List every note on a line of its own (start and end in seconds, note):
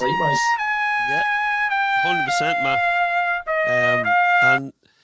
0.00 0.58 A#5
0.58 1.70 G#5
1.70 2.27 G5
2.27 3.42 F5
3.46 4.04 D#5
4.04 4.58 F5